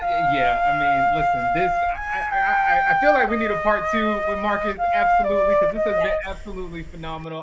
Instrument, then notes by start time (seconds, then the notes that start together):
flute
0.00 F5
1.94 G#5
2.31 G5
3.27 D#5
4.77 F5
5.24 D5
5.74 D#5